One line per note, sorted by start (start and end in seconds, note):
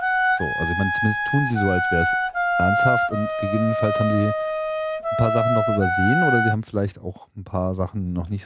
0.00 0.38 F#5
0.38 1.53 G#5
1.53 2.30 F#5
2.33 3.09 F5
3.09 5.02 D#5
5.02 5.79 E5
5.79 6.55 F#5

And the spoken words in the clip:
So, also ich meine, zumindest tun sie so, als wäre es ernsthaft und gegebenenfalls haben sie ein paar Sachen noch übersehen oder sie haben vielleicht auch ein paar Sachen noch nicht